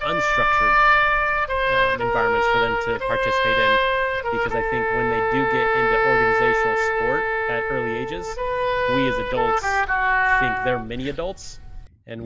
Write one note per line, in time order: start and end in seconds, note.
0.00 1.48 D5
1.48 1.98 C5
1.99 2.99 A#4
3.00 4.23 C5
4.23 4.48 A#4
4.49 8.36 A4
8.36 9.35 B4
9.35 9.60 A4
9.61 9.86 G4
9.87 10.87 F#4